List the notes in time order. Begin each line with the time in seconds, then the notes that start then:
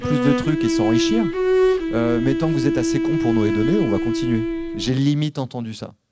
0.01 B3
0.44 E4
1.33 F#4
1.79 E4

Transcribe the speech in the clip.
plus de trucs et s'enrichir. Euh, mais tant que vous êtes assez con pour nous les donner, on va continuer. J'ai limite entendu ça.